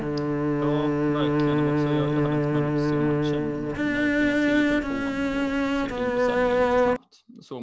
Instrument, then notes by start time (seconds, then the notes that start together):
cello
0.00 D3
3.75 D4
4.82 C#4
5.89 B3